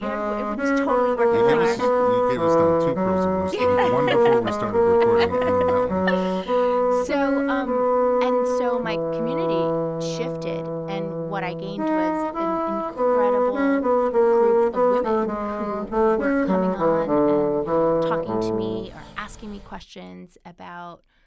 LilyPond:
\new Staff \with { instrumentName = "bassoon" } { \time 4/4 \tempo 4 = 102 gis4 cis'8 b8 ais4 b4 | e4 fis4 b4 ais8 gis8 | ais4 b4 fis4 b4 | cis'4 b2 e4~ |
e1 | dis'4 e'4 b4 cis'8 b8 | ais4 b8 a8 gis4 a8 cis'8 | fis8 e8 d4 e4 a,4 | }